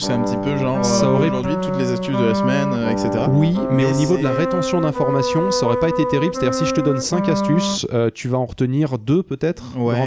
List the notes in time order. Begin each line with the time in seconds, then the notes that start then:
0.01 G2
0.73 G3
1.42 F#3
2.11 G3
2.80 G2
3.53 C3
4.22 C4
4.93 B3
6.33 C4
7.10 G3